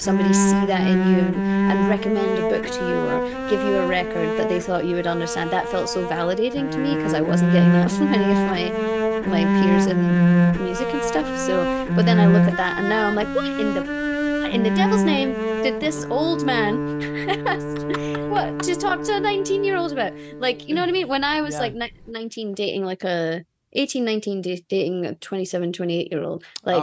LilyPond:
\new Staff \with { instrumentName = "cello" } { \time 4/4 \tempo 4 = 91 g4 fis4 g4 a4 | b4 c'4 a4 ais4~ | ais2 dis4 f4 | g4 a4 g4 f4 |
ais4 c'4 f4 f'4 | cis'4 d'4 g4 a4 | d1~ | d1 | }